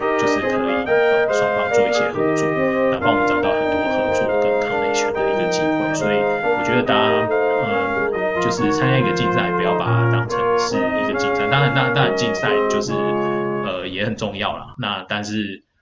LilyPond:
<<
  \new Staff \with { instrumentName = "trumpet" } { \time 4/4 \tempo 4 = 140 dis''4. f''8 g''4 f''4~ | f''4 dis''2 f''4 | g''2 f''2 | g''2 f''2 |
dis''4 f''2 dis''4 | cis''8 c''2~ c''8 ais'4 | cis''4 dis''4 f''2 | dis''2 cis''2 | }
  \new Staff \with { instrumentName = "horn" } { \time 4/4 ais'4 c''8 d''8 dis''2 | d''4 ais'4 c''4 ais'4~ | ais'4 c''2 ais'4~ | ais'4. c''16 d''16 c''4 ais'8 gis'8 |
g'4 c''4 ais'2~ | ais'2 a'4 f'4 | ais'4. gis'4. ais'4~ | ais'4 gis'8 fis'8 f'2 | }
  \new Staff \with { instrumentName = "trombone" } { \time 4/4 g'4 gis'4 ais'4 c''4 | ais'8 gis'8 g'2 f'4 | dis'2. d'4 | dis'2. d'4 |
dis'2 cis'4 dis'8 f'8 | fis'4 f'4. dis'8 cis'4 | f'4 dis'4 cis'2~ | cis'4 c'4 gis2 | }
  \new Staff \with { instrumentName = "tuba" } { \time 4/4 dis'8 d'8 c'4 ais4 gis4 | ais4 dis4 c'4 d'4 | dis'8 d'8 c'8 ais8 gis2 | g8 f8 dis4 gis4 ais4 |
c'8 ais8 a4 ais8 gis8 fis8 f8 | dis4 f2 ais,4 | ais4 c'4 cis'4 ais4 | fis4 gis4 cis2 | }
>>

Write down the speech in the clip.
就是可以呃双方做一些合作，那帮我们找到很多合作跟 connection 的一个机会？所以我觉得大家呃。就是参加一个竞赛，不要把它当成是一个竞赛。当然，当然，当然，竞赛就是呃也很重要啦。那但是